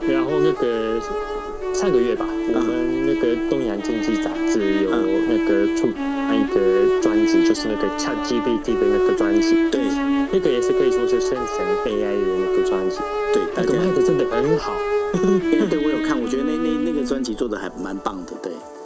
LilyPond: \new Staff \with { instrumentName = "viola" } { \time 4/4 \tempo 4 = 111 e'8 fis'8 gis'2 fis'4 | e'2. dis'4 | e'8 dis'8 e'2 cis'4 | fis'4 e'4 d'2 |
fis'4 e'4 cis'4 fis'4~ | fis'4 gis'4 fis'2 | gis'4 fis'4. gis'16 a'16 gis'4 | fis'8 e'8 dis'4 b2 | }